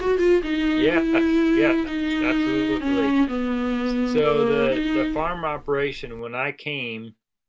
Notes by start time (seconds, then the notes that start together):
0.00 F#4
0.18 F4
0.43 D#4
0.92 E4
1.86 D#4
2.80 C#4
3.28 B3
4.23 A#3
4.70 D#4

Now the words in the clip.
to so. Yes yes absolutely. So the the farm operation when I came